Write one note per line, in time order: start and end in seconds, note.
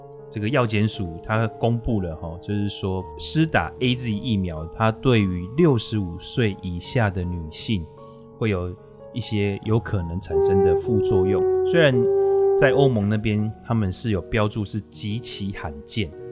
0.00 10.26 A4
10.30 10.82 G4
10.83 11.88 F#4
11.90 12.96 G4